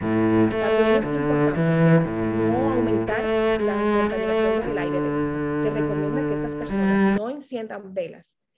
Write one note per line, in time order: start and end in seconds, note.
0.01 0.51 A2
0.51 1.02 A3
1.03 1.55 D3
1.55 2.04 E3
2.04 3.07 A2
3.10 3.60 A3
3.60 4.10 G#3
4.10 4.62 A3
4.66 6.69 D3
6.69 7.18 G3